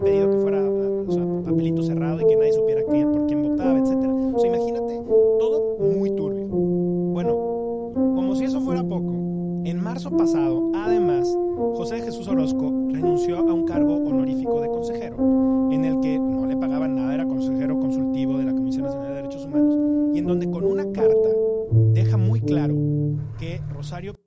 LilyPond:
\new Staff \with { instrumentName = "tuba" } { \time 4/4 \tempo 4 = 83 g4. f8 e4 a4 | d'4 c'4 ais4 a4 | g4 f4 ais4 c'4 | f2 e'4 f'4 |
ais4 c'4 f'8 e'8 d'8 c'8 | ais4 c'2.~ | c'2 cis'4 d'4 | f8 g8 a4 a,4 d4 | }